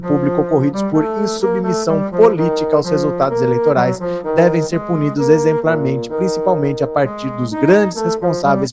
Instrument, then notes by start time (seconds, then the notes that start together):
bassoon
0.02 F3
0.72 G3
0.92 A3
1.41 A#3
1.62 A3
1.87 G3
2.11 F3
2.36 D#3
2.83 F3
3.28 A#3
3.74 F#3
3.99 F3
4.22 D#3
4.70 G#3
5.17 A#3
5.64 A#2
6.08 D#3
7.03 G#3
7.50 D#4
7.94 A3
8.21 F3
8.43 G3